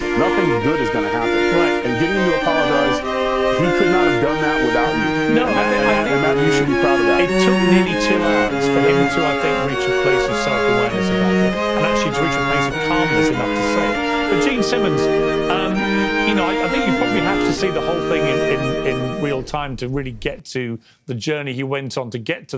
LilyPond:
<<
  \new Staff \with { instrumentName = "violin" } { \time 4/4 \tempo 4 = 99 ais'2 f''4 g''4~ | g''4 dis''4 f''4 g''4~ | g''4 gis''4 f''8 fis''8 gis''4 | ais''4 gis''8 fis''8 f''2 |
fis''4 f''4 dis''2 | f''4 fis''4 f''2 | dis''2 g''4 f''4~ | f''4 dis''2. | }
  \new Staff \with { instrumentName = "violin" } { \time 4/4 f'4 ais'2~ ais'8 c''8 | d''4 c''4. ais'4.~ | ais'4 c''4 gis'4 cis''4~ | cis''4 c''4 gis'4 cis''4~ |
cis''2. c''4 | cis''4 ais'4 b'4 ais'8 gis'8 | g'2 ais'2~ | ais'8 gis'8 g'2. | }
  \new Staff \with { instrumentName = "viola" } { \time 4/4 d'4 dis'4 f'4 dis'4 | d'4 g'4 f'4 dis'4~ | dis'2 cis'8 dis'8 f'4 | fis'8 f'8 dis'4 cis'4 gis'4 |
fis'4 gis'4 ais'4 gis'4~ | gis'4 dis'2 d'4 | ais2 dis'4. c'8 | d'4 ais2. | }
  \new Staff \with { instrumentName = "cello" } { \time 4/4 ais4 dis'4 d'4 dis'4 | b4 c'4 d'4 dis'4 | dis4 gis4 cis4 cis'4 | fis4 gis4 cis4 cis'8 c'8 |
ais4 gis4 fis4 gis4 | cis4 dis4 gis4 ais4 | dis2 g8 gis8 ais4 | ais,4 dis2. | }
>>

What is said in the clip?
nothing good is going to happen. Right. And getting him to apologize, he could not have done that without you. No, and that, I, th- and, I think and that you should be proud of that. It took nearly two hours for yep. him to, I think, reach a place of self-awareness about it, and actually to reach a place of calmness enough to say it. But Gene Simmons. Um, you know, I, I, think you probably have to see the whole thing in, in, in real time to really get to the journey he went on to get to